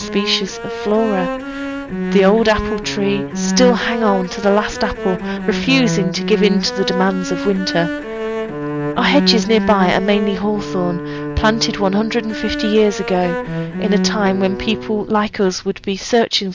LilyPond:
\new Staff \with { instrumentName = "cello" } { \time 4/4 \tempo 4 = 127 gis4 ais4 c'4 cis'4 | fis4 gis4 cis4 fis4 | b4 ais4 b8 a8 g8 fis8 | e4 fis4 b4 cis'4 |
d'4 a4 d4 fis4 | g4 a4 d2~ | d2 d'4 ais4 | b8 e8 fis4 b,2 | }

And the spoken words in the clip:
species of flora. The old apple tree still hang on to the last apple, refusing to give in to the demands of winter. Our hedges nearby are mainly hawthorn, planted 150 years ago, in a time when people like us would be searching